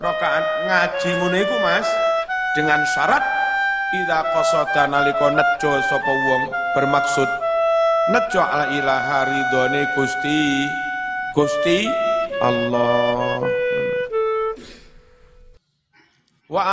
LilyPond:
\new Staff \with { instrumentName = "clarinet" } { \time 4/4 \tempo 4 = 132 dis''2 cis''4 d''4 | e''4 fis''2 g''4~ | g''4~ g''16 e''4 g''8 f''8 e''8 f''16~ | f''16 g''4 a''4 f''4.~ f''16~ |
f''16 e''2 fis''4.~ fis''16~ | fis''1~ | fis''4 d''4 e''4 cis''4 | d''4 cis''8 b'4. a'4 | }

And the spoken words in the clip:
rakaat ngaji ngono iku Mas dengan syarat ida qasada nalika nejo sapa wong bermaksud nejo ala ilaha ridone Gusti Gusti Allah. Wa